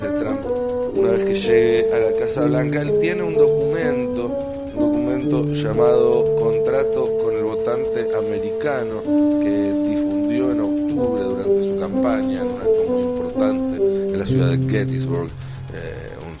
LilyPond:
\new Staff \with { instrumentName = "tuba" } { \time 4/4 \tempo 4 = 126 d'8 cis'8 b4 g4 a4~ | a4 d4 gis4 a4 | b4 cis'4 d'4 d4 | a1~ |
a2. d'4~ | d'2. b4 | g4 c'4 b8 a8 b4 | c'4 g4 c2 | }